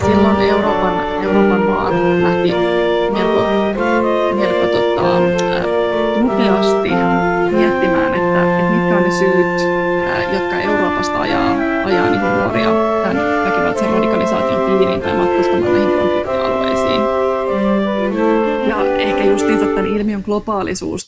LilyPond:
<<
  \new Staff \with { instrumentName = "clarinet" } { \time 4/4 \tempo 4 = 96 d''2 ais'4 c''4 | d''4 dis''4 f''8 dis''8 d''4 | c''4 d''4 e''4 f''4 | g''4 a''2.~ |
a''2~ a''8 g''8 f''4 | e''4 f''4 e''2 | c''4 d''4 e''2 | d''4 c''4 b'4 a'4 | }
  \new Staff \with { instrumentName = "saxophone" } { \time 4/4 ais'4 a'4 g'8 ais'4 a'8 | ais'2 c''4. ais'8~ | ais'8 a'8 ais'2 a'4 | c''1~ |
c''4 d''4 f''8 e''8 a'8 b'8 | cis''4 d''4 c''2 | a'4 b'4 c''2~ | c''8 b'8 a'4 g'2 | }
  \new Staff \with { instrumentName = "viola" } { \time 4/4 g'4 d'2 f'4~ | f'4 g'4 f'2~ | f'2 g'4 c'8 f'8~ | f'8 e'8 f'2.~ |
f'2 e'4 f'8 g'8 | a'2. g'4 | f'2 g'2~ | g'8. f'16 e'8 d'16 c'16 d'2 | }
  \new Staff \with { instrumentName = "double bass" } { \time 4/4 g4 fis4 g4 f4 | ais4 a8 g8 a4 ais4 | f4 ais8 a8 g4 f4 | c'4 f2. |
f'4 d'4 cis'4 d'4 | a4 d'4 a4 c'4 | f'8 e'8 d'4 c'2 | g4 a4 b8 c'8 d'4 | }
>>